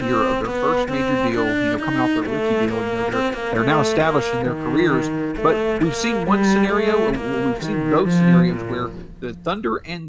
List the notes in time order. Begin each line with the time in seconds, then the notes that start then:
0.00 C4
0.45 B3
0.88 C4
1.34 D4
1.79 D#4
2.25 A3
2.68 A#3
3.12 C4
3.33 A#3
3.56 A3
4.01 A#3
4.45 D#3
5.36 A3
5.81 A#3
6.26 G3
6.69 A3
7.15 A#3
7.61 D#3
8.05 F3
8.50 A#2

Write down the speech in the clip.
year of their first major deal, you know, coming off their rookie deal. You know, they're they're now established in their careers. But we've seen one scenario, we've seen both scenarios where the Thunder and